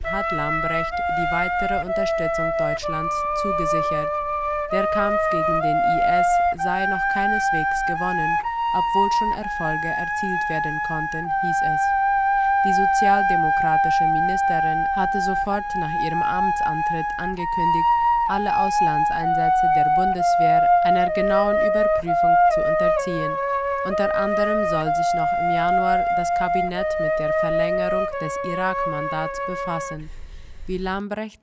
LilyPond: \new Staff \with { instrumentName = "flute" } { \time 4/4 \tempo 4 = 64 e''4 f''4 e''4 d''4~ | d''4 dis''4 f''4 g''4~ | g''8 gis''8 ais''4 gis''2 | g''1~ |
g''8 gis''2 ais''4 gis''8~ | gis''8 fis''4 f''4 dis''4 f''8 | dis''8 cis''4 dis''4 f''4.~ | f''8 dis''4. cis''2 | }